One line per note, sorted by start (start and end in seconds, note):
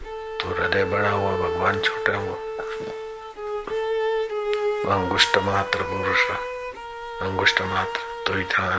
0.03 3.34 A4
3.34 3.65 G#4
3.68 4.29 A4
4.29 4.90 G#4
4.92 5.50 A#4
5.50 6.73 B4
6.75 8.55 A#4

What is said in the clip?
तो हृदय बड़ा हुआ, भगवान छोटा हुआ। अंगुष्ट मात्र पुरुष, अंगुष्ट मात्र। तो इतना